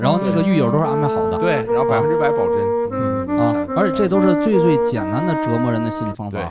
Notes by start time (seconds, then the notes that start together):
0.00 G3
0.81 A3
1.66 A#3
2.89 C4
3.26 D4
3.67 C4
4.12 D4
4.51 A#3
4.94 D#4